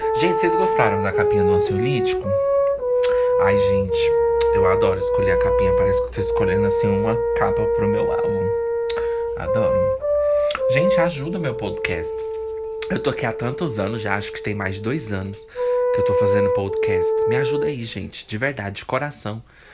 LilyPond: \new Staff \with { instrumentName = "horn" } { \time 4/4 \tempo 4 = 108 a'2 gis'4 fis'4 | cis''4 b'2 ais'4~ | ais'4 b'2 ais'4~ | ais'1~ |
ais'4 c''4 d''4 c''4 | a'1~ | a'1 | b'2 a'2 | }